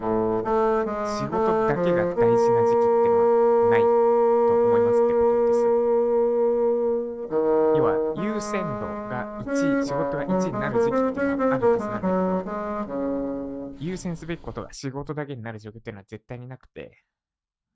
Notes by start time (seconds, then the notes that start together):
0.00 A2
0.44 A3
0.85 G#3
1.31 A3
1.74 F3
2.14 A#3
7.29 D#3
8.15 G#3
9.45 C#4
9.85 C#3
10.27 F#3
10.52 G#3
10.72 A#3
10.90 C4
11.15 C#4
11.37 C4
11.60 A#3
11.78 G#3
12.01 F#3
12.44 G#3
12.86 C#3